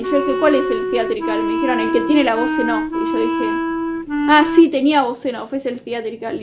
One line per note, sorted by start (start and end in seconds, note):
0.00 1.15 F#4
1.17 2.32 E4
2.32 2.89 D#4
2.89 4.04 E4
4.05 4.34 D4
4.35 4.64 E4